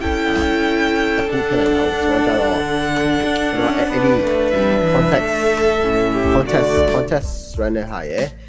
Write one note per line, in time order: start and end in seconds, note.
0.00 1.29 C#4
0.00 1.26 E4
0.00 3.88 A4
0.00 1.29 G5
1.26 5.78 D4
1.26 2.55 D4
1.26 4.50 F#5
2.55 3.20 D3
3.23 3.55 D4
3.55 3.87 C#4
3.87 4.19 B3
3.87 5.16 B4
4.21 4.53 A3
4.50 4.81 G3
4.50 6.43 E5
4.81 5.13 E3
5.16 5.80 A3
5.16 6.12 A4
5.80 6.44 A2
5.80 6.47 C#4
6.12 6.44 G4
6.45 7.10 D3
6.45 7.11 A3
6.45 7.09 F#4
6.45 7.11 D5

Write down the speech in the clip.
အာတခုဖြစ်နိုင်တာ哦ဆိုတော့ကြတော့ကျွန်တော်အဲ့အဲ့ဒီ ဒီ context contest contest run တဲ့ဟာရယ်